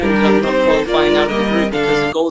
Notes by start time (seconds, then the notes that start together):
0.00 G3 D4 G4 A#4
0.42 C4 D#4 C5
0.67 A4
0.85 A#3 F4 A#4 D5
1.09 G#3
1.28 G3 A#3 D#5
1.50 C4
1.71 D3 D4 A4 F5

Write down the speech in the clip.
ended up not qualifying out of the group because of goal